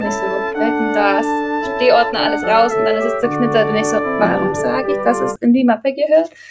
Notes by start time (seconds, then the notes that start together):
0.00 C#4 E4 A4 A5
0.54 D4 F#5
1.06 A5
1.60 C#4 E4
2.15 D4 F#5
2.41 F#3 A4 D5
2.70 A3 C#5 E5
2.99 G4
3.22 D3 F#4 A4 D5
3.78 D4
4.03 C4 E4
4.28 B3 D4 G4
4.54 A3 A4
4.82 G3 G4 B4
5.08 F4 A4